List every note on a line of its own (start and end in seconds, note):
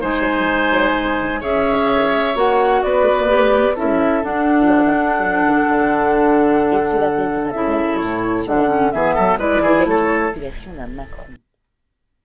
0.00 1.43 G#3
0.00 1.40 D#4
0.00 1.40 C5
0.00 1.42 G#5
1.40 2.35 C#4
1.40 2.34 G#4
1.40 2.81 C#5
1.40 2.36 E5
2.34 2.82 A#3
2.34 3.27 F#4
2.34 2.82 F#5
2.82 3.76 B3
2.82 3.75 B4
2.82 3.76 D5
3.27 3.74 G4
3.75 4.23 C#4
3.75 4.23 E4
3.75 8.90 A4
3.75 4.23 E5
4.23 5.64 D4
4.23 7.51 D4
4.23 7.50 F#5
5.68 7.53 D3
7.50 8.00 C#3
7.50 8.47 E4
7.50 7.96 E5
7.96 8.45 A2
7.96 8.43 C#5
8.45 8.92 D3
8.45 8.68 D4
8.45 8.91 F#5
8.68 8.91 C#4
8.91 9.17 E3
8.91 9.38 B3
8.91 9.14 G#4
8.91 9.38 E5
9.14 9.37 F#3
9.14 9.38 A4
9.37 9.60 G#3
9.37 10.32 E4
9.37 9.62 B4
9.37 9.86 D5
9.61 9.84 E3
9.61 9.85 G#4
9.84 10.31 A3
9.84 10.36 A4
9.84 10.35 C#5